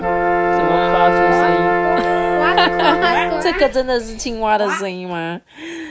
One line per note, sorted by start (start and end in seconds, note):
0.00 3.48 F3
0.00 3.51 F4
0.00 3.49 A4
0.00 3.48 F5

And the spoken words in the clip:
怎么发出声音？呱呱呱！这个真的是青蛙的声音吗？